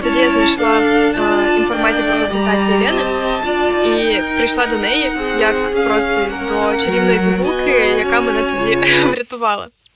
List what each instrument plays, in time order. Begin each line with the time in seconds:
0.00 cello C#4, viola E4, violin C#5 A5
0.56 cello D4, viola D4, violin A4 F5
1.12 viola F4, violin D5 A5
1.71 cello A#3, viola D4, violin G5
2.01 cello A3
2.28 cello G3, viola G4, violin A#5
2.84 cello C4, violin D#5 A5
3.43 cello D4, viola F4, violin D5
3.72 cello D#4
3.97 viola D#4, violin G5
4.06 violin A#4
4.59 violin F#5
5.15 cello C4, violin G#4
5.72 cello C#4, viola C#4, violin F5
6.28 cello A#3, violin A#4 F#5
6.86 cello F#3, viola F#4
7.42 cello B3, violin D#5 G#5
8.02 cello C#4, violin C#5
8.57 cello C#3, viola F4
8.88 violin B4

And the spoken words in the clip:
тоді я знайшла е, інформацію про консультації Лени. І прийшла до неї як просто до чарівної пігулки, яка мене тоді врятувала.